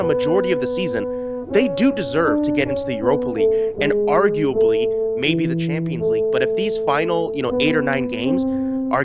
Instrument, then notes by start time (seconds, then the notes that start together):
tuba
0.00 B3
1.49 C#4
2.23 D4
2.65 C#4
3.01 B3
3.35 A3
3.77 G#3
4.53 A3
5.25 E3
5.98 A3
7.49 B3
8.23 C4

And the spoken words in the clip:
a majority of the season, they do deserve to get into the Europa League and arguably maybe the Champions League. But if these final, you know, eight or nine games are